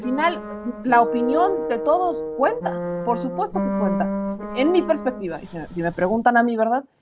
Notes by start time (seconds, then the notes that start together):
0.00 G#3
0.87 D#3
2.60 F3
3.53 G3
4.37 G#3